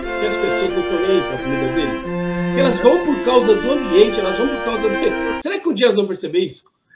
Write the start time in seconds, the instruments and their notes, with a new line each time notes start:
0.00 cello A3, viola F4, violin C5 F5
0.68 cello A#3, violin D5 G5
1.36 cello C4, viola E4, violin C5
2.04 cello F3, viola F4, violin A5
2.73 cello F4
3.07 cello E4
3.41 cello D4, violin D5
3.73 cello C4
4.08 cello A#3, violin G5
4.73 cello C4, viola E4, violin C5
5.08 violin A#4